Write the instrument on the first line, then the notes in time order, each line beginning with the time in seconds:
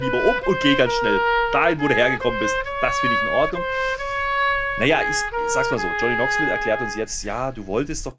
oboe
0.00 B4
0.42 C5
0.85 A#4
1.78 G#4
2.20 C5
2.64 C#5
3.53 C5
3.98 C#5
4.89 G#4
5.32 A#4
5.76 G#4